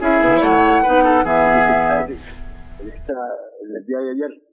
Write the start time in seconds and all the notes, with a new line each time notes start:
0.00 C#4 E4 G#4 E5
0.20 B3
0.40 A3 C#5 F#5
0.82 B3 D#4 B4
1.04 A4
1.24 E3 B3 G#4 E5